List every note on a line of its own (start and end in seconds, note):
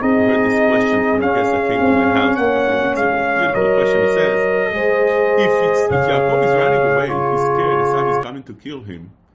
0.00 1.18 C4
0.00 1.18 D#4
0.00 2.36 G#4
0.00 1.19 D#5
1.18 1.77 C#4
1.18 3.53 C#4
1.18 2.36 F5
1.80 2.37 C4
2.36 2.95 A#3
2.36 4.73 C#5
2.36 2.94 F#5
2.95 3.54 G#3
2.95 3.54 F5
3.54 4.72 F#3
3.54 4.72 A#4
3.54 5.89 D#5
4.72 5.89 G#3
4.72 7.07 G#4
4.72 5.89 C5
5.89 8.23 C#3
5.89 7.07 C#5
5.89 7.08 F5
7.07 8.23 F4
7.07 8.23 G#4
7.07 8.23 C#5